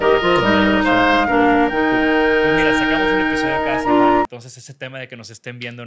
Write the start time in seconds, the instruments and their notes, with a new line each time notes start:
0.00 bassoon D#3, clarinet G4, oboe A#4, flute D#5
0.21 bassoon F3, clarinet F4
0.41 bassoon G3, clarinet D#4
0.84 bassoon G#3, oboe C5, flute F5
1.27 bassoon A#3, clarinet D4, oboe A#4
1.69 bassoon D#3, clarinet D#4, flute G5
3.41 bassoon D#4
3.61 flute G#5
3.83 bassoon D4, clarinet F4, flute A#5